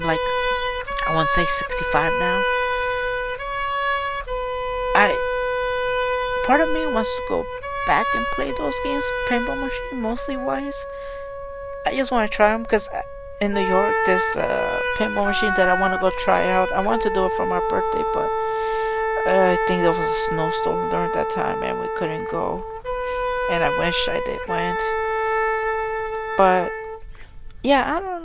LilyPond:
\new Staff \with { instrumentName = "oboe" } { \time 4/4 \tempo 4 = 71 b'4 cis''4 b'2 | cis''4 b'2.~ | b'4 cis''4 b'2 | cis''1 |
a'4 b'4 fis'4 b'4 | a'1~ | a'2. b'4~ | b'4 a'2. | }